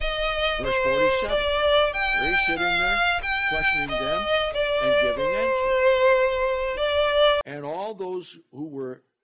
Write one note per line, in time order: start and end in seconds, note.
0.01 0.64 D#5
0.64 1.28 C5
1.28 1.93 D5
1.93 2.56 G5
2.56 3.21 F5
3.22 3.87 G5
3.89 4.53 D#5
4.53 5.16 D5
5.16 6.77 C5
6.77 7.41 D5